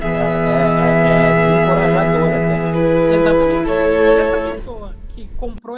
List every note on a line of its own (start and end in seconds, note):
0.00 3.66 E3
0.00 2.74 B3
0.00 3.63 G#4
0.00 2.73 E5
2.73 4.55 E4
2.73 3.64 B4
3.63 4.58 A3
3.63 4.54 A4
3.63 4.58 C#5